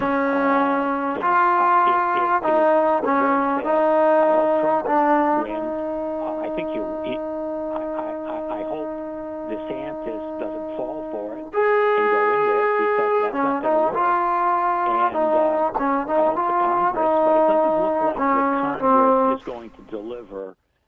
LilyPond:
\new Staff \with { instrumentName = "trombone" } { \time 4/4 \tempo 4 = 99 cis'2 f'2 | dis'4 cis'4 dis'2 | d'4 dis'2.~ | dis'1~ |
dis'2. gis'4~ | gis'2 cis'8 dis'8 f'4~ | f'4 dis'4 cis'8 dis'8 f'4 | dis'2 cis'4 c'4 | }